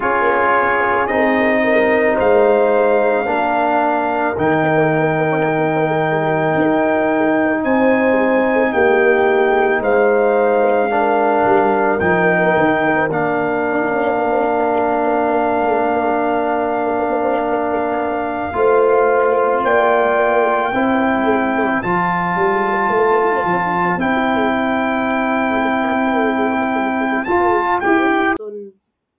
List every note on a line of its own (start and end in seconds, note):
0.00 1.08 C#4
0.00 1.08 F4
0.00 1.60 G#4
0.00 1.06 C#5
1.06 2.17 C4
1.06 3.26 D#4
1.06 2.15 D#5
1.63 2.15 A#4
2.15 3.26 G#3
2.15 3.24 C5
2.15 4.37 F5
3.25 4.35 A#3
3.25 4.35 D4
3.25 7.61 A#4
4.37 6.55 D#3
4.37 10.90 D#4
4.37 7.64 G5
6.55 7.64 D#4
7.64 8.73 C4
7.64 8.72 C5
7.64 8.72 G#5
8.72 9.80 A#3
8.72 9.81 G4
8.72 9.82 G5
9.80 11.44 G#3
9.80 10.90 C5
9.80 11.99 F5
10.90 11.99 D4
10.90 18.54 A#4
11.45 11.99 G3
11.99 12.55 F3
11.99 13.09 D#4
11.99 13.08 G5
12.56 13.09 D#3
13.09 18.55 A#3
13.09 18.53 D4
13.09 19.64 F5
18.53 19.63 A3
18.53 20.71 F4
18.53 19.65 C5
19.63 20.72 A#3
19.63 20.74 D5
19.63 21.82 G5
20.72 21.81 C4
20.72 21.82 E4
20.72 28.37 C5
21.82 22.35 F3
21.82 23.99 F4
21.82 24.00 A5
22.35 22.89 G3
22.89 23.43 A3
23.44 23.97 F3
23.97 27.24 C4
23.97 27.26 E4
23.97 27.24 G5
27.24 27.82 F4
27.24 27.78 A5
27.80 28.37 E4
27.80 28.37 G4
27.80 28.34 G5